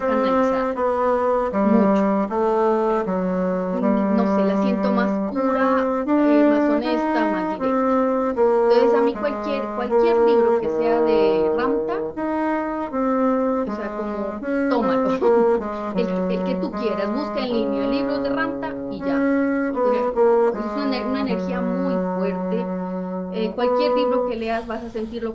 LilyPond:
\new Staff \with { instrumentName = "bassoon" } { \time 4/4 \tempo 4 = 79 c'4 b4 g4 a4 | fis4 g2 c'4 | d'4 dis'4 c'4 ais4 | gis4 ais4 dis2 |
dis'4 c'4 gis4 cis'8 c'8 | ais8 gis8 fis4 gis4 cis4~ | cis4 cis'4 b8 ais8 gis4 | fis2. b4 | }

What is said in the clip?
canalizada, mucho. Okay. Mm, no sé, la siento más pura, eh, más honesta, más directa. Entonces, a mí cualquier, cualquier libro que sea de Ramta, o sea, como tómalo, el, que tú quieras, busca en línea libros de Ramta y ya. es una, energía muy fuerte. Eh, cualquier libro que leas vas a sentirlo